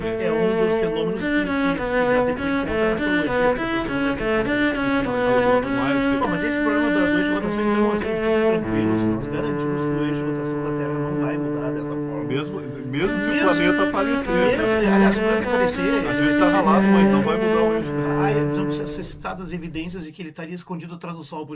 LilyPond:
\new Staff \with { instrumentName = "cello" } { \time 4/4 \tempo 4 = 101 a2 d'8 cis'8 b4 | cis'8 a8 d'8 b8 e'8 cis'8 a8 d'8 | cis'8 b4 cis'4 d'4.~ | d'8 gis4 a4 a,4 d8~ |
d1~ | d2 d'4. cis'8 | b8 a8 g8 a8 b8 cis'8 d'4 | g4 a4 d2 | }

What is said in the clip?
é um dos fenômenos que, que, que já depõe contra a astrologia, porque a astrologia não leva em conta isso. Sim, sim, Nós mas é- mas Bom, mas esse problema do, do eixo de rotação, então, assim, fiquem tranquilos, nós garantimos que o eixo de rotação da Terra não vai mudar dessa forma. Mesmo, mesmo se Mesmo- o planeta aparecer, Mesmo- né? aliás, se o planeta aparecer, A gente está ser- ralado, é, mas é, não vai mudar o eixo da... Há, por exemplo, ser citadas evidências de que ele estaria escondido atrás do Sol, por